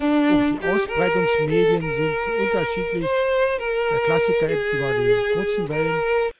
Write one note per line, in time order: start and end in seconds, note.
0.00 0.58 D4
0.61 0.88 G4
0.88 1.48 A#4
1.50 1.80 A4
1.80 3.00 A#4
3.01 3.58 C5
3.58 4.47 A#4
4.47 5.67 G#4
5.71 6.31 A#4